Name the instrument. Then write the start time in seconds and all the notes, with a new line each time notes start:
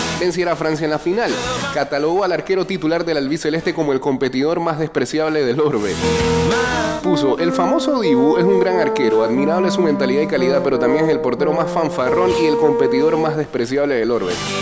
bassoon
0.00 D#3
5.99 A#3
6.72 D#4
7.02 D4
7.35 C4
8.01 A#3
8.67 A3
9.33 G3
10.35 F3
10.70 D#3
11.36 F3
12.03 A#3